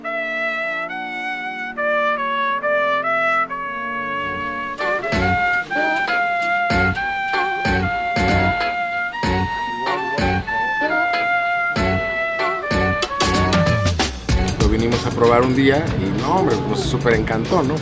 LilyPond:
\new Staff \with { instrumentName = "trumpet" } { \time 4/4 \tempo 4 = 138 e''2 fis''2 | d''4 cis''4 d''4 e''4 | cis''2. d''8 e''8 | f''4 g''4 f''2 |
g''2 f''2~ | f''4 ais''2 a''8 g''8 | a''4 f''2 e''4~ | e''4 d''4 cis''4 d''4 | }